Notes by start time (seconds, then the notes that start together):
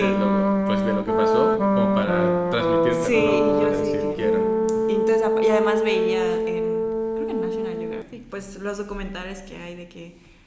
0.00 G3
1.06 A3
1.58 G3
2.05 F3
2.56 E3
3.11 D3
4.14 A3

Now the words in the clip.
de lo, pues de lo que pasó, como para transmitírtelo, Sí, ¿no? Como para decir, que, quiero. mm, Y, entonces, ap- y además veía en, creo que en National Geographic, pues los documentales que hay de que,